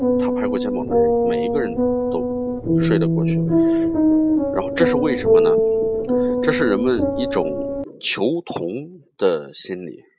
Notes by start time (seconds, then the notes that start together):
0.00 B3
0.90 A#3
1.75 B3
2.66 E3
3.49 E4
3.94 D#4
4.37 C#4
4.79 B3
5.24 A3
6.07 B3
6.98 C#4